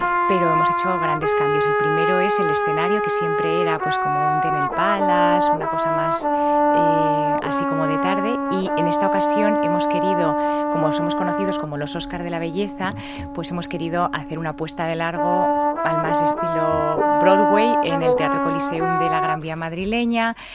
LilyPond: \new Staff \with { instrumentName = "trombone" } { \time 4/4 \tempo 4 = 99 f'2 gis'2~ | gis'2~ gis'16 fis'4. e'16~ | e'16 d'4 e'4 d'4.~ d'16~ | d'16 cis'2 d'4.~ d'16~ |
d'2.~ d'16 cis'8.~ | cis'1~ | cis'4 d'4 e'8 d'8 e'4 | d'4. cis'16 b16 cis'4 fis'4 | }